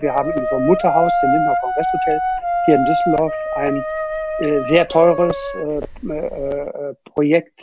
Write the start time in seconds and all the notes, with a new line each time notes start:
0.00 D#5
0.78 F5
1.58 F#5
2.40 F5
3.24 D#5
4.87 C#5